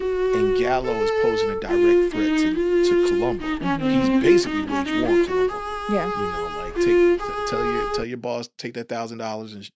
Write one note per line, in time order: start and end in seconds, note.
0.00 0.83 F#4
0.83 1.68 A4
1.69 2.11 F4
2.12 2.54 D#4
2.55 3.39 F4
3.40 3.61 D#4
3.61 3.79 C#4
3.79 4.22 C4
4.22 4.43 F4
4.46 4.67 D#4
4.68 4.85 C#4
4.85 5.06 D#4
5.06 5.27 F4
5.27 5.48 F#4
5.48 6.75 G#4
6.76 7.18 F4
7.19 8.03 G#4